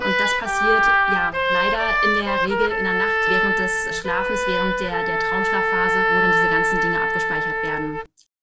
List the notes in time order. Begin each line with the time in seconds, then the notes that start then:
0.00 B4
0.44 G4
1.32 C5
1.78 D5
2.25 C5
2.49 A#4
2.69 A4
4.04 B4
4.91 A4